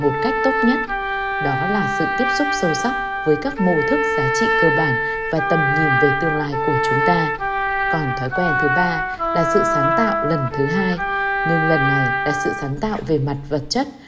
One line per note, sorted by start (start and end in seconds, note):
0.00 0.87 A4
0.87 3.56 G4
3.56 5.35 A4
5.36 6.48 G4
6.51 7.38 A4
7.38 8.28 G4
8.30 9.17 F#4
9.17 10.51 E4
10.51 10.96 A4
10.97 12.76 G4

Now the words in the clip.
một cách tốt nhất. Đó là sự tiếp xúc sâu sắc với các mô thức giá trị cơ bản và tầm nhìn về tương lai của chúng ta. Còn thói quen thứ ba là sự sáng tạo lần thứ hai, nhưng lần này là sự sáng tạo về mặt vật chất,